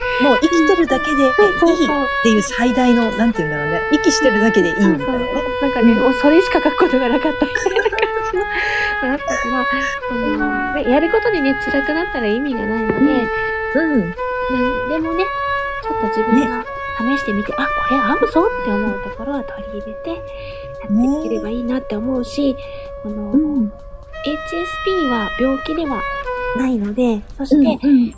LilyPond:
\new Staff \with { instrumentName = "oboe" } { \time 4/4 \tempo 4 = 72 b'8 cis''8 d''4 cis''4 b'4 | a'2 b'2~ | b'4. a'8 gis'4 cis''4 | b'8 fis'8 gis'2 a'4~ |
a'4 b'4 cis''4 a'4 | cis''4 d''4 b'4 cis''4~ | cis''1~ | cis''4 dis''2 cis''8 b'8 | }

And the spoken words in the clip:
もう生きてるだけでいいそうそうそうっていう最大の、なんて言うんだろうね。息してるだけでいいそうそみたいなね。う。なんかね、うんもうそれしか書くことがなかったみたいな感じの、だったから、あの、でやることにね、辛くなったら意味がないので、うん。なんでもね、ちょっと自分が試してみて、あ、これ合うぞって思うところは取り入れて、やっていければいいなって思うし、あの、うん。HSP は病気では ないので、そして、うん。